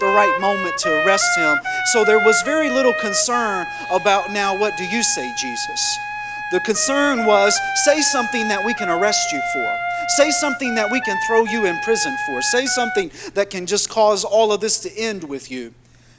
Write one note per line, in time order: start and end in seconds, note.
0.00 0.39 C5
0.39 0.80 C#5
0.82 1.20 D#5
1.20 1.60 F5
1.64 2.02 F#5
2.02 2.43 F5
2.44 3.26 D#5
3.31 6.73 G#5
6.73 7.14 D#5
7.15 7.55 F5
7.55 7.96 G5
7.96 8.77 G#5
8.77 10.61 F5
10.63 11.02 F#5
11.02 11.42 A5
11.44 12.65 G#5
12.65 13.05 F#5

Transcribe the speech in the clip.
the right moment to arrest him. So there was very little concern about now, what do you say, Jesus? The concern was say something that we can arrest you for. Say something that we can throw you in prison for. Say something that can just cause all of this to end with you.